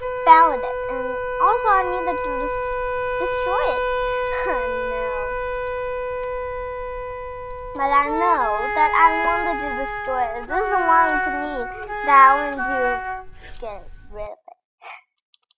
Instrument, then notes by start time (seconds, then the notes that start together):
oboe
0.00 B4
8.05 A4
8.38 G#4
10.47 F#4
11.87 G#4
12.56 F#4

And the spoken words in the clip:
about it, and also I needed to destroy it. no. But I know that I wanted to destroy it. This isn't one to me that I wanted to get rid of it.